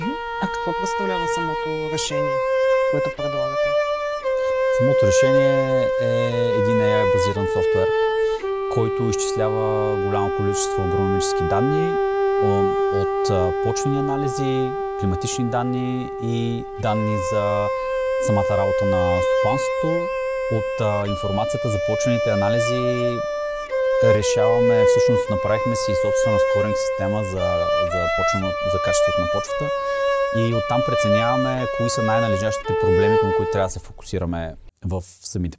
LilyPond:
\new Staff \with { instrumentName = "violin" } { \time 4/4 \tempo 4 = 57 ais'2 c''4 d''4 | c''2 b'4 a'4 | g'1~ | g'1 |
c''1 | d''2~ d''8 c''8 b'4 | c''2 d''8 e''8 d''4 | cis''4 d''4 cis''4 a'4 | }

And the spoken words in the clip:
А какво представлява самото решение, което предлагате? Самото решение е един AI базиран софтуер, който изчислява голямо количество агрономически данни от почвени анализи, климатични данни и данни за самата работа на стопанството. От информацията за почвените анализи решаваме, всъщност направихме си собствена скоринг система за, за, почвено, за качеството на почвата и оттам преценяваме кои са най-належащите проблеми, към които трябва да се фокусираме в самите